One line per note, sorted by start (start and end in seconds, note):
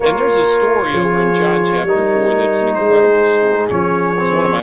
0.00 0.90 A#3
0.00 1.87 F4
0.00 0.91 A#4
0.00 2.74 C#5
0.92 1.82 F3
0.92 1.85 G#4
1.82 2.75 G3
1.82 3.70 D#4
1.82 2.76 A#4
2.74 3.70 G#3
2.74 4.60 G#4
2.74 3.67 C5
3.69 4.60 F3
3.69 4.16 C#4
3.69 4.60 C#5
4.18 4.60 C4